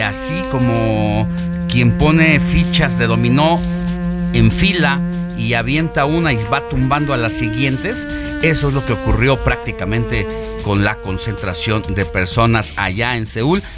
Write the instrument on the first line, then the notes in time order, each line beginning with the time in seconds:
cello
0.00 C4
0.93 F3
5.80 A#3
6.78 D#4
7.72 D4
8.71 C4
9.21 A#3
9.67 A3
10.64 A#3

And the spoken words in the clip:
así como quien pone fichas de dominó en fila y avienta una y va tumbando a las siguientes. Eso es lo que ocurrió prácticamente con la concentración de personas allá en Seúl,